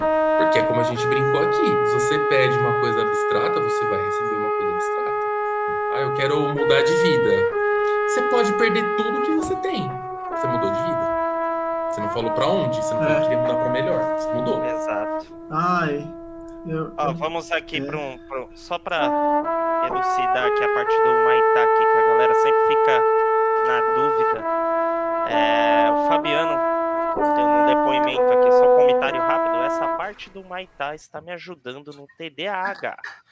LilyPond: \new Staff \with { instrumentName = "trombone" } { \time 4/4 \tempo 4 = 64 dis'4 gis'2.~ | gis'2. ais'4 | gis'2 fis'4 e'4~ | e'4 dis'2.~ |
dis'16 e'2.~ e'8.~ | e'16 d'8 e'8 fis'8 gis'8 a'4.~ a'16~ | a'2 e'4 d'4 | e'4 d'4 b4 e'4 | }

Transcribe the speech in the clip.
Porque é como a gente brincou aqui. Se você pede uma coisa abstrata, você vai receber uma coisa abstrata. Ah, eu quero mudar de vida. Você pode perder tudo que você tem. Você mudou de vida. Você não falou para onde, você não falou É. que queria mudar para melhor. Você mudou. Exato. Ai, eu, Ó, eu- vamos aqui é. para um, pra um- Só para elucidar aqui a parte do Maitá aqui, que a galera sempre fica na dúvida. É, o Fabiano deu num depoimento aqui, só um comentário rápido. Essa parte do Maitá está me ajudando no TDAH